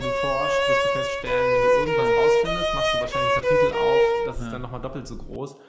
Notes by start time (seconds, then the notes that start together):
0.00 C#5
1.25 B4
1.86 A#4
2.44 D#5
3.11 C#5
3.42 B4
3.72 A#4